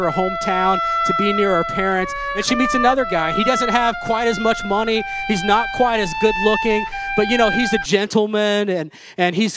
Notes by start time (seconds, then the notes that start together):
0.00 E5
1.95 C#5
2.46 D5
2.97 E5
3.92 F5
4.94 G5
5.92 A5
6.91 G5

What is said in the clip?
her hometown to be near her parents and she meets another guy. He doesn't have quite as much money. He's not quite as good looking, but you know he's a gentleman and and he's